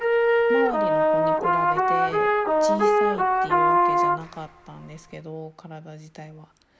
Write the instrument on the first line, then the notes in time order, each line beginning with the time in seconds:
trombone
0.00 A#4
0.72 D#4
1.43 F4
1.76 F#4
2.12 G#4
2.46 D#4
2.79 G#4
3.17 F#4
3.50 F4